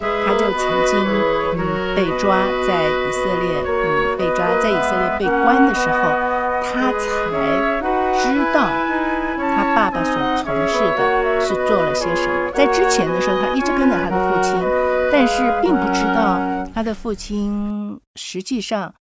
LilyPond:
<<
  \new Staff \with { instrumentName = "flute" } { \time 4/4 \tempo 4 = 115 e''4 dis''4 cis''2 | dis''2. cis''4 | dis''4 e''4 fis''4 dis''4~ | dis''2 e''4 fis''4 |
gis''2 a''4 gis''8 fis''8 | e''4 fis''8 e''8 dis''4 cis''4 | fis''4 gis''2 fis''4 | dis''4 f''4 fis''2 | }
  \new Staff \with { instrumentName = "oboe" } { \time 4/4 b'2. ais'4 | b'2. cis''4 | b'2 fis'2~ | fis'4 b'4 cis''4 b'4~ |
b'2 cis''4 dis''4 | cis''2 b'4 gis'4 | cis''4 dis''4 cis''8 b'8 ais'4 | b'2 ais'2 | }
  \new Staff \with { instrumentName = "clarinet" } { \time 4/4 gis'4 fis'4 gis'4 fis'4~ | fis'1~ | fis'4 b4 cis'4 b4~ | b4 gis'2 fis'4 |
e'2. dis'4 | gis'4 fis'2 f'4 | fis'2 f'4 fis'4~ | fis'4 gis'4 cis'2 | }
  \new Staff \with { instrumentName = "bassoon" } { \time 4/4 gis8 ais8 b4 e4 fis4 | b,2 b4 ais4 | b8 ais8 gis4 ais4 b4~ | b4 gis4 cis'4 dis'4 |
e'4 dis'4 cis'4 c'4 | cis'8 b8 ais4 b2 | ais4 b4 cis'4 fis4 | b4 gis4 fis2 | }
>>